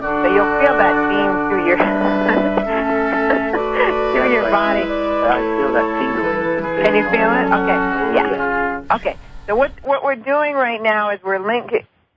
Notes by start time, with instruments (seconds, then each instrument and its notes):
0.00 bassoon D3, clarinet D4, oboe F#4, flute D5
1.78 bassoon G3, oboe B4, flute E5
2.65 bassoon A3, clarinet C#4, oboe A4
3.52 clarinet F#4, oboe B4, flute D5
4.42 bassoon G#3, clarinet E4, flute E5
4.87 flute D5
5.32 bassoon A3, flute C#5
5.75 oboe A4
6.20 bassoon E3, flute B4
6.62 oboe G#4
6.85 clarinet D4
7.07 bassoon F#3, clarinet C#4, flute A4
7.53 oboe F#4
7.94 bassoon C#3, flute G#4
8.37 oboe F4